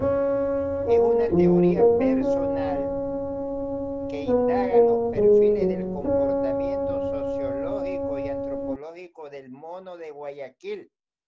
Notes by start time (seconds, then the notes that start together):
0.00 C#4
0.86 A#3
1.31 F3
1.78 A#3
1.98 C4
2.20 C#4
4.26 B3
4.70 A#3
5.16 G#3
5.58 F#3
6.04 C#4